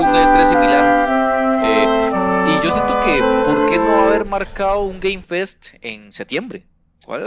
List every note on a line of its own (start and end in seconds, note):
0.00 1.07 B3
0.00 1.06 D4
0.00 1.57 G4
0.00 0.53 G5
0.53 1.06 F5
1.06 2.64 C4
1.06 1.59 C4
1.06 2.11 E5
1.57 2.12 A3
1.57 2.09 C5
2.11 2.61 F#3
2.11 2.65 A4
2.11 3.16 D5
2.61 3.14 G#3
2.61 3.17 B3
2.61 3.70 B4
3.17 4.22 A3
3.17 3.43 C4
3.17 4.24 C5
3.46 3.69 D4
3.69 4.22 E4
3.69 4.23 A4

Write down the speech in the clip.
un E3 similar. Eh, y yo siento que, ¿por qué no haber marcado un Game Fest en septiembre?